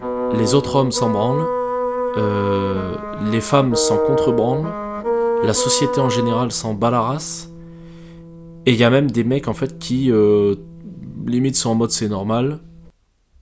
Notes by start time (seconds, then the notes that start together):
0.00 B2
0.93 B3
2.74 G#3
3.70 D#3
4.62 G#3
5.03 A#3
5.54 B3
6.43 E3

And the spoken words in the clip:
les autres hommes s'en branlent, euh, les femmes s'en contrebranlent, la société en général s'en bat la race. Et il y a même des mecs en fait qui limite sont en mode c'est normal.